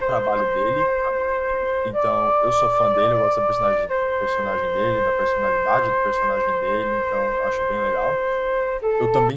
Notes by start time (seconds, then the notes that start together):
0.00 C5
1.93 D5
3.89 C5
8.82 A4